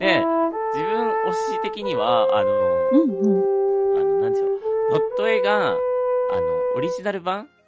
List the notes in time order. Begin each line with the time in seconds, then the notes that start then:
0.00 E4
0.51 A4
1.81 B4
2.05 C5
3.08 G4
4.61 A4
5.10 B4